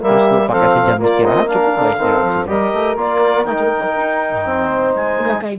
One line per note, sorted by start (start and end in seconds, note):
0.00 0.51 G3
0.00 0.49 A#3
0.00 0.48 G4
0.00 0.51 E5
0.48 0.98 F3
0.48 0.98 C4
0.48 0.96 A4
0.48 1.00 F5
0.96 1.71 A#3
0.96 1.23 A#3
0.96 1.45 F4
0.96 1.24 D5
1.24 1.48 C4
1.24 1.47 D#5
1.47 1.97 D4
1.47 1.98 A#4
1.47 2.46 F5
1.75 1.98 D3
1.98 2.22 D#3
1.98 2.47 C4
1.98 2.48 A4
2.23 2.47 F3
2.47 2.72 G3
2.47 2.96 G4
2.47 4.45 A#4
2.47 2.96 D#5
2.73 2.95 A3
2.95 3.44 A#3
2.95 3.45 F4
2.95 3.45 D5
3.44 3.93 D#3
3.44 5.42 D#4
3.44 4.92 G5
3.96 4.45 D#4
4.45 4.94 C4
4.45 5.42 C5
4.95 5.42 G#3
4.95 5.42 G#5